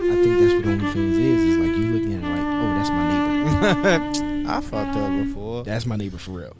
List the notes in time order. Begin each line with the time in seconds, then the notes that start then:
0.00 F4
0.63 E4
0.80 D4
0.95 E4
2.20 D4
4.72 C#4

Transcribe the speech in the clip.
I think that's what OnlyFans is. Is like you looking at it like, oh, that's my neighbor. I fucked her before. That's my neighbor for real.